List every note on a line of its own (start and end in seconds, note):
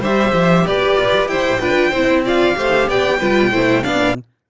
0.00 0.32 G3
0.00 1.60 G4
0.00 0.64 C5
0.00 0.66 E5
0.33 0.64 F3
0.66 0.96 G4
0.66 1.30 B4
0.66 1.27 D5
0.96 1.27 F4
1.27 1.59 E4
1.27 1.60 C5
1.27 2.23 G5
1.60 1.91 D4
1.60 1.92 F4
1.60 1.90 B4
1.90 2.55 C4
1.90 2.25 E4
1.90 2.22 C5
2.25 2.55 F4
2.25 2.57 D5
2.25 2.89 F5
2.55 2.88 A3
2.55 3.18 G4
2.55 2.88 C5
2.88 3.20 B3
2.88 3.17 D5
2.88 3.83 G5
3.17 3.51 G3
3.17 3.52 F4
3.17 3.49 B4
3.51 3.83 A3
3.51 3.83 E4
3.51 3.83 C5
3.83 4.15 B3
3.83 4.15 D4
3.83 4.15 D5
3.83 4.15 F5